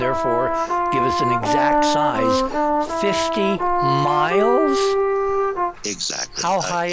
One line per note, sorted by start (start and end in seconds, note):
0.00 0.69 E4
0.69 1.41 F4
1.45 2.14 D4
2.14 2.50 C4
2.52 2.88 D4
2.88 3.58 E4
3.58 4.29 F4
4.29 5.55 G4
5.55 5.73 F4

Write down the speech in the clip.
therefore give us an exact size. Fifty miles. Exactly. How high